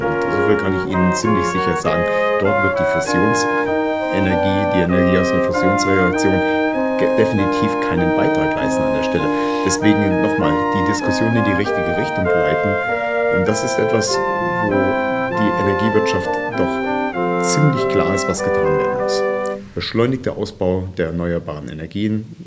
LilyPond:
<<
  \new Staff \with { instrumentName = "trumpet" } { \time 4/4 \tempo 4 = 98 ais'4. c''8 cis''4 dis''4 | f''8 fis''8 gis''4 g''2 | dis''4 f''4 g''4 gis''4~ | gis''4 g''4 gis''2 |
g''8 gis''8 ais''4 gis''4 g''4 | f''2 g''4 a''4 | g''4 a''2 g''4 | f''4 e''4 d''8 c''8 d''4 | }
  \new Staff \with { instrumentName = "horn" } { \time 4/4 f'4 fis'4 gis'8 ais'8 c''4 | cis''4 ais'4. c''8 d''4 | c''4. ais'4. c''4 | ais'2 c''4 ais'4~ |
ais'2 c''8 d''8 dis''4~ | dis''4 d''4 c''2~ | c''2. g'4 | a'4 g'2. | }
  \new Staff \with { instrumentName = "trombone" } { \time 4/4 cis'4. dis'8 f'8 fis'8 gis'4 | f'8 e'8 f'4 dis'4 d'4 | g'4 f'4 dis'2 | f'4 dis'2 f'4 |
dis'4 f'4 dis'8 f'8 g'8 dis'8 | c''4 ais'4 e'4 f'4 | e'4 f'4 c'8 d'8 e'8 d'8 | c'2 b2 | }
  \new Staff \with { instrumentName = "tuba" } { \time 4/4 ais8 gis8 fis4 f8 fis8 gis4 | cis'4 d'4 dis'4 b4 | c'4 d'4 dis'4 c'4 | d'4 dis'4 c'4 d'4 |
dis'4 d'4 c'4 ais4 | a4 ais4. a8 g8 f8 | c'4 f8 g8 a8 ais8 c'4 | f4 g2. | }
>>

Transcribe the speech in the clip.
Und so viel kann ich Ihnen ziemlich sicher sagen. Dort wird die Fusionsenergie, die Energie aus einer Fusionsreaktion definitiv keinen Beitrag leisten an der Stelle. Deswegen nochmal die Diskussion in die richtige Richtung leiten. Und das ist etwas, wo die Energiewirtschaft doch ziemlich klar ist, was getan werden muss. Beschleunigter Ausbau der erneuerbaren Energien,